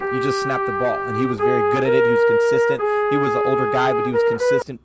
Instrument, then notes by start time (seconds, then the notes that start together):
trombone
0.00 G4
1.38 G#4
1.85 A#4
2.78 G#4
4.12 A#4
4.39 B4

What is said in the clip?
You just snap the ball, and he was very good at it. He was consistent. He was an older guy, but he was consistent.